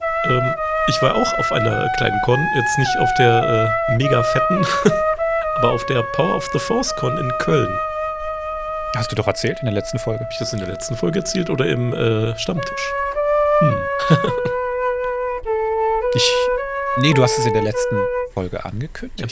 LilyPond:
\new Staff \with { instrumentName = "flute" } { \time 4/4 \tempo 4 = 105 e''4 dis''4 e''4 fis''4 | gis''4 fis''4 e''4 dis''4 | cis''8 dis''8 e''8 dis''8 cis''2 | dis''1 |
e''1~ | e''2 cis''4 d''4 | cis''4 b'2 a'4 | b'4 cis''4 a'4 b'4 | }